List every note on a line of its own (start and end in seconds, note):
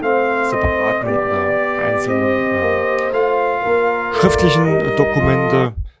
0.00 1.03 A3
0.00 1.05 C4
0.00 1.00 C5
0.00 0.52 F5
0.52 1.03 D#5
1.00 3.11 G4
1.00 2.03 D5
1.07 2.08 B3
1.07 2.08 D5
2.06 2.59 C4
2.06 3.61 C5
2.06 3.12 D#5
2.60 3.11 A#3
3.11 3.62 A3
3.11 4.69 F4
3.11 4.17 F5
3.61 4.12 A#3
3.61 5.17 A#4
4.12 4.64 A3
4.12 4.64 D5
4.64 5.17 G3
4.64 5.18 D#4
4.64 5.66 D#5
5.17 5.66 F3
5.17 5.66 F4
5.17 5.66 A4